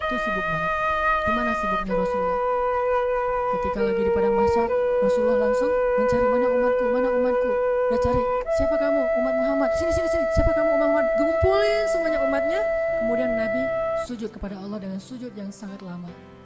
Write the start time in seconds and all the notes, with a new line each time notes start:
0.00 D#5
1.88 B4
3.76 A#4
4.68 B4
8.44 E5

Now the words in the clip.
Itu sibuk banget. Gimana sibuknya Rasulullah? Ketika lagi di padang mahsyar, Rasulullah langsung mencari mana umatku, mana umatku. Dia cari siapa kamu umat Muhammad sini sini sini siapa kamu umat Muhammad ngumpulin semuanya umatnya kemudian Nabi sujud kepada Allah dengan sujud yang sangat lama